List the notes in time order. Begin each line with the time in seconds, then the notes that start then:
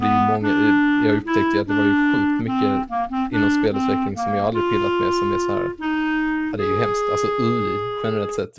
0.00 B3
0.41 D4
1.24 E4
1.65 D4
2.45 C4
2.88 A#3
3.09 C4
3.30 D4
3.69 C4
4.15 A#3
4.52 F4
5.78 D#4
6.55 G#4